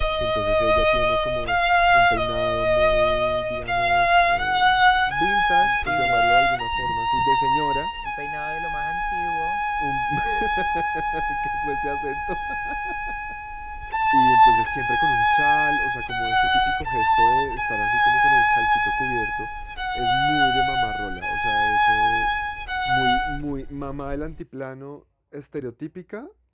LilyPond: \new Staff \with { instrumentName = "violin" } { \time 4/4 \tempo 4 = 82 dis''2 f''4 dis''4~ | dis''4 f''4 fis''4 gis''4 | f''4 ais''2 gis''4~ | gis''1~ |
gis''2. a''4 | gis''2 fis''4 a''4 | gis''2. fis''4~ | fis''4 gis''2 fis''4 | }